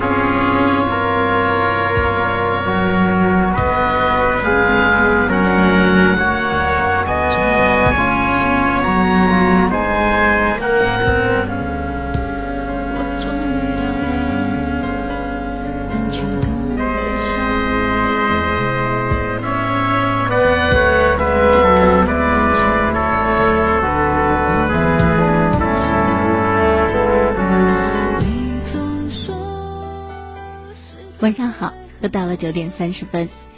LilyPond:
<<
  \new Staff \with { instrumentName = "oboe" } { \time 4/4 \tempo 4 = 68 cis''1 | dis''4 f''4 fis''2 | gis''2 ais''4 gis''4 | fis''4 f''2.~ |
f''2. dis''4~ | dis''2 e''4 fis''4 | e''4 d''4 cis''4 b'4~ | b'4 a'2. | }
  \new Staff \with { instrumentName = "trumpet" } { \time 4/4 gis'4 ais'2. | b'2 ais'4 cis''4 | dis''4 cis''2 c''4 | cis''1~ |
cis''2. c''4~ | c''2 cis''4 d''8 cis''8 | b'8 a'8 b'4 a'2 | gis'4 e'2 fis'4 | }
  \new Staff \with { instrumentName = "trombone" } { \time 4/4 f'2. fis'4~ | fis'4 gis'4 cis'4 fis'4~ | fis'4 f'4 fis'8 f'8 dis'4 | ais'4 gis'2.~ |
gis'1~ | gis'2. b'4 | b4 e'2 fis'4 | e'8 d'8 cis'4. b8 cis'4 | }
  \new Staff \with { instrumentName = "cello" } { \time 4/4 cis'4 ais2 fis4 | b4 gis4 fis4 ais4 | b4 cis'4 fis4 gis4 | ais8 c'8 cis'2.~ |
cis'2 cis4 gis4~ | gis2 cis'4 b8 a8 | gis8 fis8 gis4 a4 d4 | e4 a,4 a8 gis8 fis8 gis8 | }
>>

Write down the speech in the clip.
晚上好，又到了九点三十分，